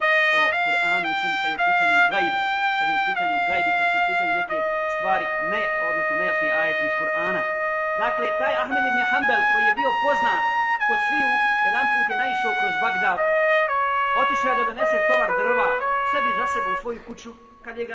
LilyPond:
\new Staff \with { instrumentName = "trumpet" } { \time 4/4 \tempo 4 = 114 dis''4 f''4 g''4 f''4 | g''2 f''2~ | f''8 dis''2.~ dis''8~ | dis''1~ |
dis''8 fis''4 gis''4 ais''4.~ | ais''8 gis''2~ gis''8 fis''4~ | fis''4 dis''4 cis''2 | dis''4 b'4 cis''2 | }